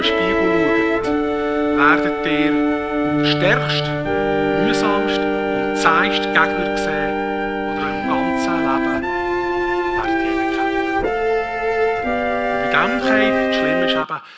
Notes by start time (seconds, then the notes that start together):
0.00 C#4 E4 A4 E5
1.03 D4 F#5
3.04 D3
4.04 G3 A#4 G5
8.02 C4 E4 C5
9.01 F4 A5
10.03 E4 G4 G5
11.00 A3 A4 F5
12.03 B3 G4 D5
13.01 C4 C5 D#5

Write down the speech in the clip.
in den Spiegel schaut, werdet ihr der stärkste, mühsamste und zähigste Gegner sehen, oder im ganzen Leben werdet ihr bekämpfen. Und bei diesem Cape, das Schlimme ist eben,